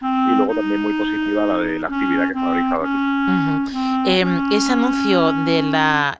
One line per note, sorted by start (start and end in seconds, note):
0.01 0.47 C4
0.47 1.87 D#4
1.87 2.32 C#4
2.32 2.78 C4
2.80 3.71 C#4
3.71 4.17 C4
4.20 6.04 C#4